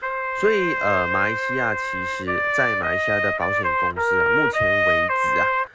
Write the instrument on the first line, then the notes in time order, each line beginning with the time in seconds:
trumpet
0.02 C5
2.26 D5
2.83 D#5
3.41 D5
3.64 C5
3.96 A#4
4.53 D#5
5.08 C5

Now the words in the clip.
所以呃，马来西亚其实在马来西亚的保险公司啊，目前为止啊，